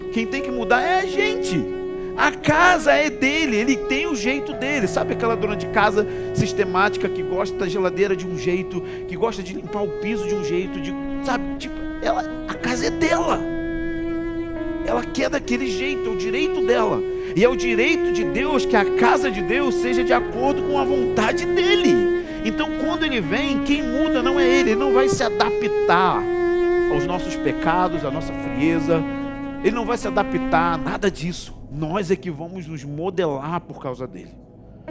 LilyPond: \new Staff \with { instrumentName = "viola" } { \time 4/4 \tempo 4 = 62 fis'2~ fis'8 dis'8 gis'4~ | gis'4 fis'2.~ | fis'2 gis'4 cis'4 | dis'4 e'2. |
fis'2 f'4 fis'4 | f'4 fis'4 f'4 dis'4 | cis'8 dis'8 f'8 g'8 gis'4 f'4 | dis'4 cis'2 c'4 | }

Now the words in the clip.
Quem tem que mudar é a gente. A casa é dele, ele tem o jeito dele. Sabe aquela dona de casa sistemática que gosta da geladeira de um jeito, que gosta de limpar o piso de um jeito, de, sabe? Tipo, ela, a casa é dela. Ela quer daquele jeito, é o direito dela. E é o direito de Deus que a casa de Deus seja de acordo com a vontade dele. Então, quando ele vem, quem muda não é ele, ele não vai se adaptar aos nossos pecados, à nossa frieza, ele não vai se adaptar a nada disso. Nós é que vamos nos modelar por causa dele.